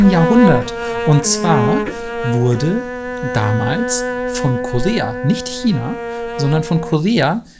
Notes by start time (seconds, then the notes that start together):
0.01 B3
0.62 A#3
1.23 G#3
1.88 A#3
2.54 B3
5.69 A#3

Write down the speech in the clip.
Jahrhundert. Und zwar wurde damals von Korea, nicht China, sondern von Korea